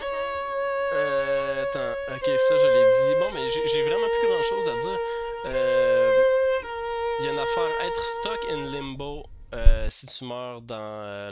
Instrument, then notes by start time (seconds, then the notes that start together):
violin
0.00 C#5
2.21 C5
3.30 A#4
5.52 C5
6.62 A#4